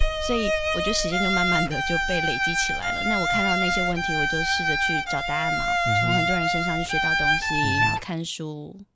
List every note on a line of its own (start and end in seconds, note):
0.00 1.11 D#5
1.11 1.67 F5
1.71 2.81 G5
2.81 3.94 F5
3.96 5.05 G5
5.05 6.88 F5
6.88 7.41 G5
7.41 7.97 A5